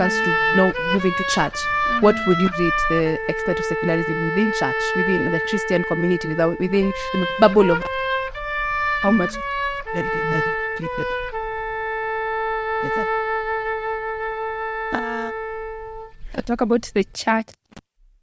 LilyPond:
\new Staff \with { instrumentName = "oboe" } { \time 4/4 \tempo 4 = 119 a'4. b'8 cis''4 d''4 | e''4 d''4 a'2~ | a'1~ | a'4. c''4. ais'8 c''8~ |
c''8 d''2 cis''4 a'8~ | a'4. b'4 a'4.~ | a'1~ | a'1 | }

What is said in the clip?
us to now move into church. What would you rate the extent of secularism within church, within the Christian community, without within the bubble of how much? Uh, I'll talk about the church.